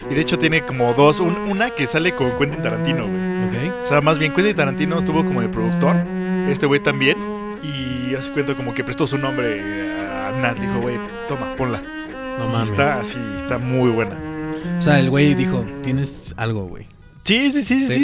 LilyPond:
\new Staff \with { instrumentName = "cello" } { \time 4/4 \tempo 4 = 119 b,4 b8 ais8 gis4 ais4 | b4 e4 fis4 b4 | cis'4 fis2 f4 | fis4 gis2 cis'4~ |
cis'2 d'4 dis'4 | c'4 g8 gis8 ais8 c'8 cis'8 dis'8 | c'4 gis4 cis'4 ais4 | dis4 f4 fis4 cis4 | }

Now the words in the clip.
Y de hecho tiene como dos. un- una que sale con Quentin Tarantino, güey. Ok. O sea, más bien Quentin Tarantino estuvo como el productor. Este güey también. Y hace cuenta como que prestó su nombre a Nas. Le dijo, güey, toma, ponla. No Y mames. está así, está muy buena. O sea, el güey dijo, tienes algo, güey. Sí, sí, sí, sí.